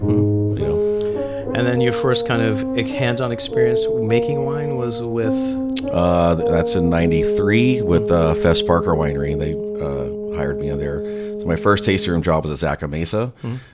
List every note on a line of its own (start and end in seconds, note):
0.00 0.58 G#2
0.59 1.15 G#3
1.15 1.44 C#4
1.46 1.74 C4
1.74 2.32 A#3
2.32 2.90 C4
2.90 3.48 C#4
3.51 4.07 A3
4.07 5.23 A#3
5.23 5.81 C4
5.83 6.38 C#4
6.38 6.96 A#3
6.98 12.22 G#3